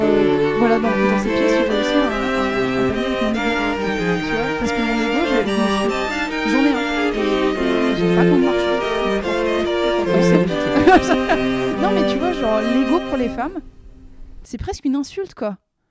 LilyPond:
<<
  \new Staff \with { instrumentName = "violin" } { \time 4/4 \tempo 4 = 143 a'2 b'4 c''4 | d''4 e''2 dis''4 | f''4 g''2 f''4~ | f''4 ais''4 a''4 g''4 |
f''4 dis''2. | d''4 dis''4 f''8 dis''8 d''4 | c''4 d''4 dis''2 | d''4 dis''2. | }
  \new Staff \with { instrumentName = "violin" } { \time 4/4 d'4 fis'4 g'4 a'4 | g'1 | ais'4. gis'8 ais'2~ | ais'8 c''8 d''4 dis''8 f''8 ais'4~ |
ais'8 gis'8 g'4 f'4 a'4 | ais'2 c''4 ais'4 | a'4 g'2.~ | g'1 | }
  \new Staff \with { instrumentName = "viola" } { \time 4/4 fis4 d'2 e'4 | d'4 c'2. | d'4 dis'2 d'4~ | d'4 g'4. dis'4. |
d'4 dis'4 c'4 f'4~ | f'4 g'4 f'2~ | f'4 d'4 c'2 | b4 c'2. | }
  \new Staff \with { instrumentName = "cello" } { \time 4/4 d2 g4 a4 | b4 c'4 c4 c'4 | ais8 gis8 g8 f8 dis4 ais4~ | ais8 a8 g4 c'8 d'8 dis'4 |
ais4 c'4 a4 f4 | ais4 a8 g8 a4 ais4 | f4 b4 c'4 c4 | g4 c'2. | }
>>